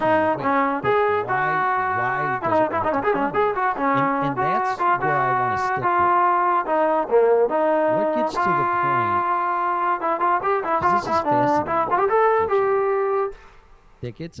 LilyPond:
\new Staff \with { instrumentName = "trombone" } { \time 4/4 \tempo 4 = 144 dis'4 cis'4 gis'4 fis'4~ | fis'4.~ fis'16 e'16 dis'8 e'16 dis'16 cis'16 gis'16 cis'8 | gis'8 fis'8 cis'4. fis'4 f'8 | fis'2 f'2 |
dis'4 ais4 dis'2 | f'1 | e'8 f'8 g'8 e'8 f'8 e'8 d'4 | e'8 f'16 g'16 a'4 g'2 | }